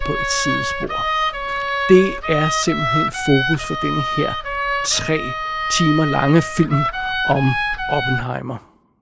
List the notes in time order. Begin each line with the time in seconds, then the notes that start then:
0.00 C#5
0.88 D#5
1.33 C#5
2.22 D#5
2.66 E5
3.13 F#5
3.58 D#5
4.44 C#5
4.89 D#5
6.69 E5
6.92 F#5
7.35 G#5
7.77 F#5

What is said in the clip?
på et sidespor. Det er simpelthen fokus for denne her tre timer lange film om Oppenheimer.